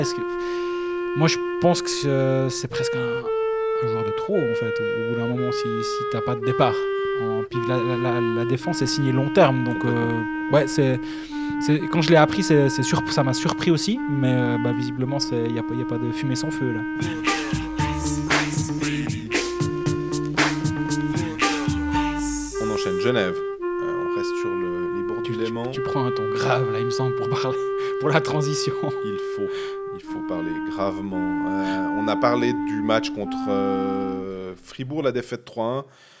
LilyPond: \new Staff \with { instrumentName = "clarinet" } { \time 4/4 \tempo 4 = 56 f'2~ f'8 ais'8 a'4 | ais'4 gis'4 g'4 f'4 | dis'2~ dis'8 d'8 dis'4~ | dis'4 d'4 dis'2~ |
dis'2 f'4 dis'4 | d'4 g'4 f'2 | g'1 | dis'4 d'2 c'4 | }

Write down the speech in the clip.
Est-ce que moi, je pense que euh, c'est presque un, un joueur de trop, en fait, au, au bout d'un moment, si, si tu n'as pas de départ. En, puis la, la- la- la défense est signée long terme. Donc, euh, ouais, c'est, quand je l'ai appris, c'est, ça m'a surpris aussi. Mais euh, bah, visiblement, il n'y a, pas- y a pas de fumée sans feu, là. On enchaîne Genève. Euh, on reste sur le- les bords Tu, du tu- Léman. tu prends un ton grave, là, il me semble, pour parler, pour la transition. Il faut, il faut parler gravement. Euh, on a parlé du match contre euh, Fribourg, la défaite 3-1.